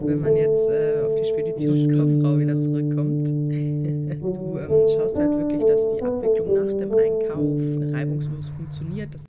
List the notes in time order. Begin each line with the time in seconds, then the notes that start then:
0.00 D3
0.23 A3
1.56 D3
4.21 F#3
4.68 A3
5.15 D4
5.59 A3
6.01 B3
6.22 A3
6.47 G3
6.90 A3
7.34 D3